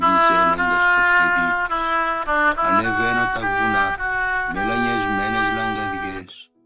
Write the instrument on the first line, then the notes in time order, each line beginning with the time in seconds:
oboe
0.00 E4
0.57 F4
1.69 E4
2.25 D4
2.56 E4
2.83 F#4
3.41 G4
3.98 F#4
4.55 G4